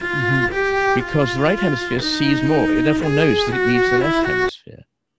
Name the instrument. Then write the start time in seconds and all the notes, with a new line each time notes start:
cello
0.00 F4
0.51 G4
0.99 F4
2.00 D#4
3.03 G#4
3.52 F#4
4.01 E4
4.24 F#4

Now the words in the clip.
Mm-hmm. Because the right hemisphere sees more, it therefore knows that it needs the left hemisphere.